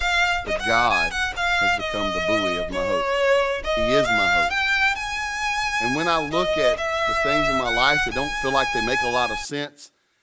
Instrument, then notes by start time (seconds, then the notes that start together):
violin
0.00 F5
0.47 D#5
0.59 F#5
0.90 G#5
1.11 F#5
1.36 F5
1.79 D#5
2.72 C#5
3.64 D#5
4.05 F5
4.50 G5
4.95 G#5
6.31 D#5
6.77 E5
7.64 F#5
8.11 G#5